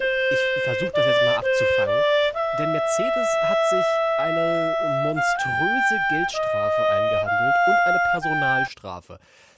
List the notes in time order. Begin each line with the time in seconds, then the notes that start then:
0.00 C5
0.93 D5
1.42 C5
1.86 D5
2.33 E5
5.14 F5
5.37 G5
6.33 D#5
7.25 F5
8.20 G5